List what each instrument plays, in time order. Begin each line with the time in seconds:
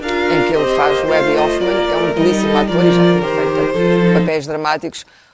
0.00 cello D4, viola F4, violin A#4 F5
0.53 cello C4, viola G4, violin C5 D#5
0.81 cello A#3
1.06 cello A3, viola F4, violin F5
1.36 violin D#5
1.59 cello A#3, violin A#4 D5
1.89 cello A3
2.16 cello G3, viola D#4, violin D#5
2.42 violin A4
2.67 cello F3, viola F4, violin A#4 D5
3.21 cello D#3, viola G4, violin C5
3.72 cello F3, viola F4, violin A4
4.02 viola D#4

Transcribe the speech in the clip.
em que ele faz o Abby Hoffman. É um belíssimo ator e já tinha feito eh, papéis dramáticos.